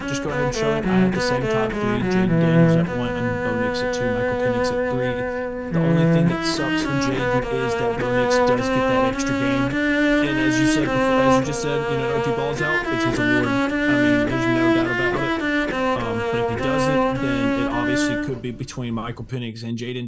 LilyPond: \new Staff \with { instrumentName = "cello" } { \time 4/4 \tempo 4 = 105 cis'8 b8 a8 fis8 b8 a8 gis8 fis8 | e4 b2.~ | b2 e4 e'8 dis'8 | cis'8 b8 ais4 b4 c'4 |
cis'4 d'4 dis'4 c'4 | ais2 f'8 e'8 d'8 cis'8 | d'4 e'4 f'8 e'8 d'8 c'8 | ais4 c'4 cis'4 d'4 | }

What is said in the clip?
Just go ahead and show it. I have the same top three: Jayden Daniels at one, Bo Nix at two, Michael Penix at three. The only thing that sucks for Jayden is that Bo Nix does get that extra game. And as you said before, as you just said, you know, if he balls out, it's his award. I mean, there's no doubt about it. Um, but if he doesn't, then it obviously could be between Michael Penix and Jayden